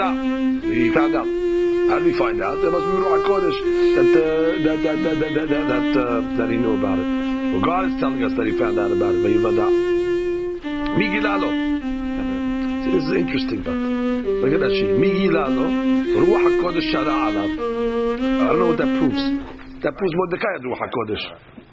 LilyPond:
\new Staff \with { instrumentName = "viola" } { \time 4/4 \tempo 4 = 99 c'4 e'4 f'2 | g'2 f'4 dis'4~ | dis'4 d'4 c'2~ | c'2 f'2~ |
f'4. d'2 c'8~ | c'2~ c'8 b4 g8~ | g4. c'4 f'4 dis'8~ | dis'4 ais4 c'8 ais8 c'8 cis'8 | }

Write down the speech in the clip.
He found out. How did he find out? There must be Ruach HaKodesh that, uh, that, that, that, that, that, that, uh, that he knew about it. Well, God is telling us that he found out about it. See, this is interesting, but... Look at Rashi. Mi lo ruach hakodesh shara alav. I don't know what that proves. That proves Mordecai had ruach hakodesh.